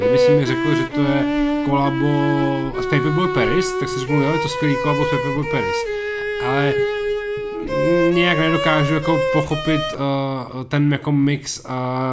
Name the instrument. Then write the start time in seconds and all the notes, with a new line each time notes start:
violin
0.00 B3
0.45 E4
0.91 D4
1.83 E4
2.72 F#4
4.07 A#4
4.48 B4
5.42 A#4
5.85 G#4
7.67 C5
8.11 C#5
9.01 C5
9.50 D#5